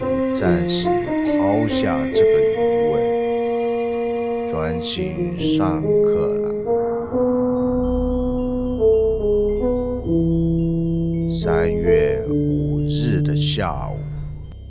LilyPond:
\new Staff \with { instrumentName = "tuba" } { \time 4/4 \tempo 4 = 142 c'4 f4 f'8 dis'8 d'4 | c'4 a4 ais2~ | ais2.~ ais8. fis16~ | fis16 f8 dis4 gis2 ais16~ |
ais8. b2.~ b16~ | b8. a4 gis4 b4 e16~ | e2. gis4 | a4 d2. | }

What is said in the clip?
暂时抛下这个疑问，专心上课了。三月五日的下午，